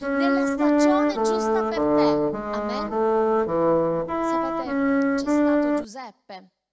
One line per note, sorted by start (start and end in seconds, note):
0.01 0.57 C#4
0.57 1.14 D4
1.14 1.73 A3
1.74 2.32 D3
2.32 2.89 G#3
2.89 3.46 A3
3.46 4.04 E3
4.07 4.65 E4
4.65 5.23 C#4
5.24 5.82 D4